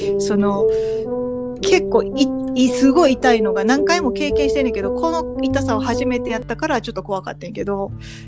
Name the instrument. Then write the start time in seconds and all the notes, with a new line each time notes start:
tuba
0.00 G3
0.56 A3
1.04 B3
1.60 G3
2.11 C4
2.65 B3
3.21 A3
3.76 G3
4.28 A3
4.82 B3
5.35 C4
5.91 B3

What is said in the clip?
その結構いいすごい痛いのが何回も経験してんねんけどこの痛さを初めてやったからちょっと怖かったんやけど